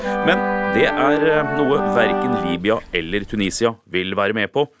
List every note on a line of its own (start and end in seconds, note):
0.00 0.85 G3
0.00 0.67 B3
0.00 1.31 G4
0.00 0.85 B4
0.69 0.86 C4
0.85 1.71 D3
0.85 1.29 D4
0.85 1.70 A4
1.30 1.71 A3
1.30 1.74 F#4
1.71 2.56 G3
1.71 2.57 B3
1.71 2.60 D4
1.71 2.61 G4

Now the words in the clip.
Men det er noe verken Libya eller Tunisia vil være med på.